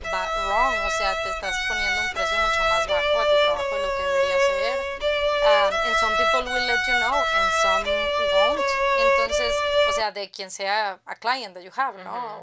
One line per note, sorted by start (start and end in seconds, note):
0.04 1.42 E5
1.42 2.14 F#5
2.15 2.87 E5
2.88 3.56 D5
3.56 4.99 C#5
5.01 5.70 D5
5.70 6.42 E5
6.46 7.12 F#5
7.12 7.83 E5
7.85 8.56 D5
8.56 9.28 C#5
9.29 10.00 D5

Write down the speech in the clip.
wrong, o sea, te estás poniendo un precio mucho más bajo a tu trabajo de lo que debería ser. Um, and some people will let you know and some won't. Entonces, o sea, de quien sea a client that you have, ¿no?